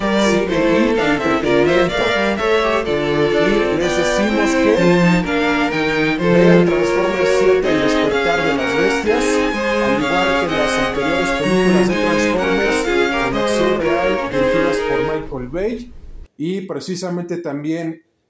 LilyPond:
<<
  \new Staff \with { instrumentName = "violin" } { \time 4/4 \tempo 4 = 126 d''4 c''4 f''8 e''8 d''8 e''8 | f''4 e''4 d''2 | g''2 a''4 f''4 | g''4 c''4 cis''2 |
dis''4 f''4 fis''4 gis''4~ | gis''4 f''4 fis''4 f''4 | ais''4 gis''4 fis''4 f''4 | dis''4 cis''4 c''4 ais'4 | }
  \new Staff \with { instrumentName = "violin" } { \time 4/4 ais'4 a'2 ais'8 c''8 | d''4 cis''4 a'2 | d''4 c''2 ais'4~ | ais'4 a'4 ais'2 |
gis'2 ais'4 gis'4 | c''4 cis''4 dis''4 cis''4~ | cis''4 c''4 ais'4 gis'8 ais'8 | c''4 ais'4 gis'2 | }
  \new Staff \with { instrumentName = "viola" } { \time 4/4 g'8 f'8 e'4 d'8 e'8 f'4 | ais'4 a'8 g'8 f'2~ | f'4 e'4 f'8 dis'8 d'4 | dis'4 f'2 fis'4 |
dis'4 cis'2 dis'4 | gis'1 | fis'8 f'8 dis'4 cis'8 dis'8 f'8 g'8 | gis'8 fis'8 f'8 dis'16 cis'16 dis'2 | }
  \new Staff \with { instrumentName = "cello" } { \time 4/4 g4 a4 d'8 c'8 ais4 | a8 g8 a4 d4 d'8 c'8 | b4 c'4 f4 ais4 | dis4 f4 ais2 |
c'4 cis'4 ais4 c'4 | gis4 cis'4 c'4 cis'4 | fis4 gis4 ais8 c'8 cis'4 | gis4 ais4 c'8 cis'8 dis'4 | }
>>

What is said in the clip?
cine y entretenimiento. Y les decimos que vean Transformers 7, El despertar de las bestias, al igual que las anteriores películas de Transformers, en acción real dirigidas por Michael Bay y precisamente también